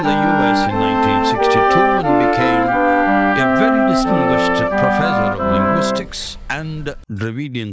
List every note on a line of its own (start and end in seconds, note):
0.00 0.69 G3
0.00 0.67 D4
0.00 0.68 A#4
0.00 0.69 G5
0.68 1.37 A3
0.68 1.36 C4
0.68 1.33 C5
0.68 1.36 A5
1.33 1.67 A#3
1.33 2.02 G4
1.33 2.00 D5
1.33 2.02 G5
1.67 2.00 C4
2.02 2.37 D4
2.02 2.35 F4
2.02 2.66 A4
2.02 3.35 F5
2.35 2.70 C4
2.35 2.68 E4
2.66 3.04 B3
2.66 3.37 D4
2.66 4.00 G4
3.05 3.37 G3
3.36 4.69 C4
3.36 4.04 C4
3.36 4.03 E5
4.04 4.70 F3
4.04 4.70 A4
4.04 5.36 D5
4.69 5.36 G3
4.69 5.36 B3
4.69 5.01 G4
5.01 5.34 F4
5.36 6.04 C3
5.36 6.03 G3
5.36 6.04 E4
5.36 6.03 C5